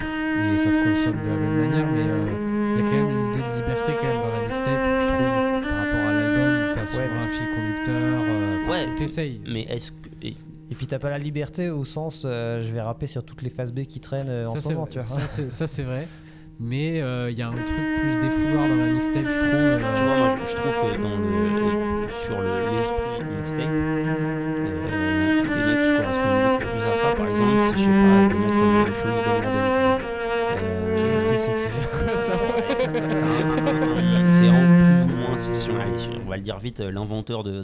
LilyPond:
\new Staff \with { instrumentName = "cello" } { \time 4/4 \tempo 4 = 53 dis'4 dis4 gis4 ais4 | c'4 d'4 dis'2 | dis1~ | dis2.~ dis8 dis'8~ |
dis'4 d'8 c'8 ais8 gis4 ais8~ | ais8 dis4. dis'8 d'8 c'8 ais8 | gis8 g8 gis8 ais8 c'8 ais8 a4 | ais4 dis4 f4 ais,4 | }